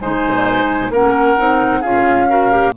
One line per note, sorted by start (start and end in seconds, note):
0.00 0.89 G#3
0.00 0.92 D#4
0.00 0.92 C5
0.00 0.91 G#5
0.89 1.35 A#3
0.89 1.37 C#4
0.89 1.80 A#4
0.89 1.82 F#5
1.37 1.83 C4
1.37 1.82 D#4
1.80 2.72 C#4
1.80 2.28 F4
1.80 2.26 G#4
1.80 2.72 F5
2.28 2.51 F#4
2.28 2.72 A#4
2.51 2.72 G4